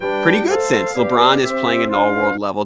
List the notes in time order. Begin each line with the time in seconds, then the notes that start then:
0.00 G3 D4 B4 G5
0.46 A3 A4 C5 F5
0.93 B3 G4 D5
1.42 C4 C5 E5
1.88 D4 F4 F5
2.13 B4